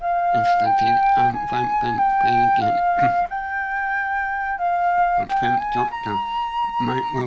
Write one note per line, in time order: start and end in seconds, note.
0.00 0.65 F5
0.65 1.31 G5
1.33 1.98 G#5
1.98 2.61 G5
2.61 3.27 F5
3.29 4.58 G5
4.58 5.24 F5
5.28 5.57 G5
5.57 5.90 G#5
5.90 7.21 A#5